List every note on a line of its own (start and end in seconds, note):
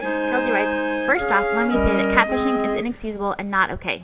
0.00 1.14 G#3
0.00 1.14 D#4
0.00 1.14 C5
0.00 1.12 G#5
1.14 2.25 C#4
1.14 1.71 C#4
1.14 1.68 G#4
1.14 1.70 F5
1.68 2.26 G3
1.68 2.24 A#4
1.68 2.82 D#5
2.25 2.82 G#3
2.25 2.81 C4
2.25 2.84 G#4